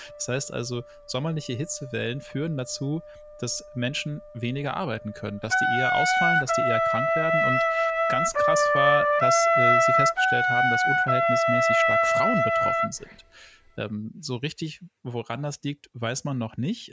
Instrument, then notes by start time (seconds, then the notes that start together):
trumpet
0.00 D5
5.50 F#5
6.48 E5
8.35 D5
9.20 E5
10.16 F#5
11.07 E5